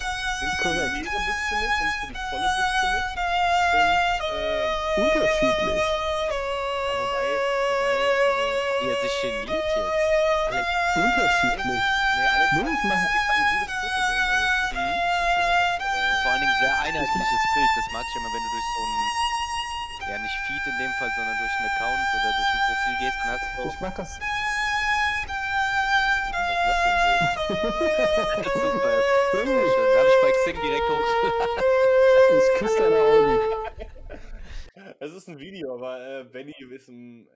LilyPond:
\new Staff \with { instrumentName = "violin" } { \time 4/4 \tempo 4 = 57 fis''4 gis''4 fis''4 f''4 | dis''2 cis''2~ | cis''4 dis''4 f''4 g''4 | gis''4 fis''4 f''4 g''4 |
a''4 ais''2 g''4~ | g''2. gis''4 | g''4 f''4 dis''4 cis''4 | c''4 ais'4 c''4 a'4 | }